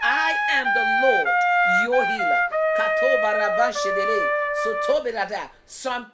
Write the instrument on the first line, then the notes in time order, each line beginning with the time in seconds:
trumpet
0.00 G#5
0.64 G5
1.25 F5
1.91 G5
2.18 F5
2.51 D#5
3.74 D5